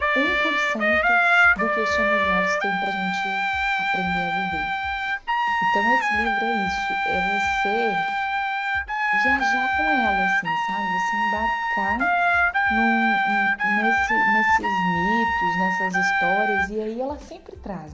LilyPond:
\new Staff \with { instrumentName = "trumpet" } { \time 4/4 \tempo 4 = 115 d''4. dis''8 f''4 d''4~ | d''4 g''2.~ | g''2 ais''4. gis''8 | g''1~ |
g''4 gis''4 g''2 | ais''2. f''4 | g''2 gis''8 g''8 a''4 | ais''2~ ais''8 g''4. | }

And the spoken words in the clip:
1% do que este universo tem para a gente aprender a viver. Então esse livro é isso, é você viajar com ela, assim, sabe? Você embarcar num, nesse, nesses mitos, nessas histórias, e aí ela sempre traz,